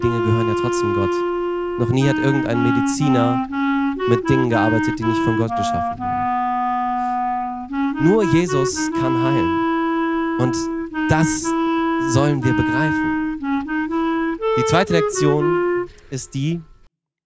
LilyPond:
\new Staff \with { instrumentName = "clarinet" } { \time 4/4 \tempo 4 = 121 f'1 | dis'4 cis'4 c'4 cis'4 | fis'8 e'8 dis'4 e'4 ais4 | b2.~ b8 cis'8 |
dis'8 e'8 fis'8 dis'8 e'2~ | e'2 dis'4 e'4~ | e'4 dis'2 cis'8 dis'8 | e'4 a'4 gis'8 fis'8 f'4 | }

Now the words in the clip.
Dinge gehören ja trotzdem Gott. Noch nie hat irgendein Mediziner mit Dingen gearbeitet, die nicht von Gott geschaffen wurden. Nur Jesus kann heilen. Und das sollen wir begreifen. Die zweite Lektion ist die,